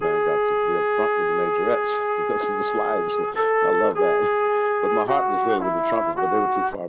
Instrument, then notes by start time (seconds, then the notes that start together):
trombone
0.01 G#4
3.35 A4
3.95 G#4
5.07 F#4
5.60 E4
6.17 F#4